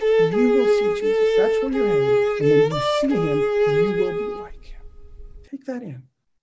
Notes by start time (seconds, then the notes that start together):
0.00 A4
0.32 G#4
1.00 A4
1.72 G#4
2.40 A4
2.71 D5
3.09 G#4